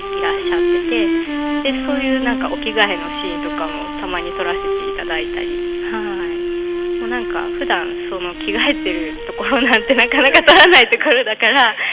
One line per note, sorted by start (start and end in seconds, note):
0.00 0.42 G4
0.42 0.83 F4
0.83 1.25 E4
1.25 1.65 D4
1.65 2.48 C4
2.48 4.14 D4
4.16 4.99 G4
5.01 8.33 F4
8.33 9.16 D#4
9.16 10.41 A#4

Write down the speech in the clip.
いらっしゃってて、でそういうなんかお着替えのシーンとかもたまに撮らせていただいたり、はい。もうなんか普段その着替えてるところなんてなかなか撮らないところだから、